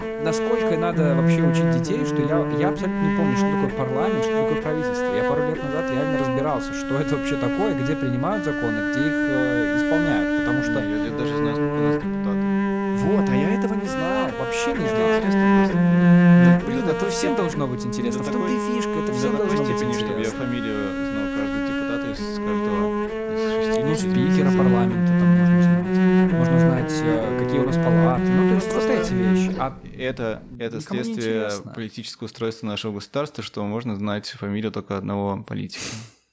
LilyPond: \new Staff \with { instrumentName = "cello" } { \time 4/4 \tempo 4 = 65 a4 e4 d4 g4 | a4 b4 c'4 cis'4~ | cis'4 d'2. | d4 g2 c'8 ais8 |
a8 g8 f4 ais4 gis4~ | gis2 cis'2 | gis4 a4 fis4 f4 | fis8 e8 dis8 b,8 e8 fis8 a8 fis8 | }